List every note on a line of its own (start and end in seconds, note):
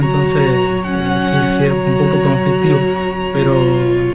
0.00 4.13 F#3
0.00 0.85 F#4
0.00 4.13 C#5
0.00 0.83 A#5
0.83 1.66 C#4
0.83 1.66 F#5
1.66 3.33 F#4
1.66 4.13 A#5
3.36 4.13 F4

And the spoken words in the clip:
entonces eh, sí, sí es un poco conflictivo, pero